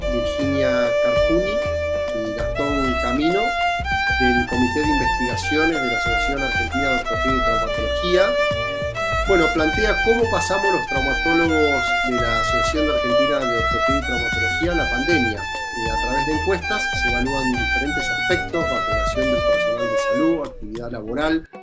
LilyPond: \new Staff \with { instrumentName = "violin" } { \time 4/4 \tempo 4 = 94 d''1 | e''4 f''4 g''4 a''4~ | a''8 g''8 f''4 g''8 f''8 e''4 | d''2 e''8 f''8 g''4 |
a''4 g''4 f''4 e''4 | d''4 e''4 fis''4 g''4 | a''2 g''4 a''8 g''8 | fis''4 e''4 d''4 cis''4 | }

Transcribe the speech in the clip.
Virginia Carfuni y Gastón Camino, del Comité de Investigaciones de la Asociación Argentina de Ortopedia y Traumatología. Bueno, plantea cómo pasamos los traumatólogos de la Asociación de Argentina de Ortopedia y Traumatología la pandemia. Eh, a través de encuestas se evalúan diferentes aspectos, vacunación del personal de salud, actividad laboral,